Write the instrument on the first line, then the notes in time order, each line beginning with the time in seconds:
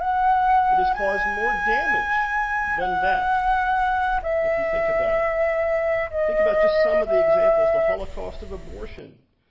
flute
0.00 F#5
0.93 G#5
2.79 F#5
4.22 E5
6.10 D#5
7.05 E5